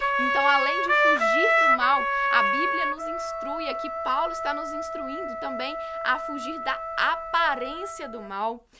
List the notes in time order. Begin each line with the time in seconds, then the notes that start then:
0.00 C#5
0.88 D5
1.19 E5
1.80 C#5
2.96 E5